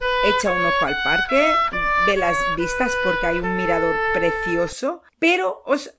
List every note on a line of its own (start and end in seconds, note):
0.00 0.43 B4
0.45 0.86 C#5
0.86 1.28 F#5
1.28 1.71 E5
1.71 2.14 D5
2.15 2.58 C#5
2.58 3.42 B4
3.42 4.70 A4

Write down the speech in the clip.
echa un ojo al parque, ve las vistas porque hay un mirador precioso, pero os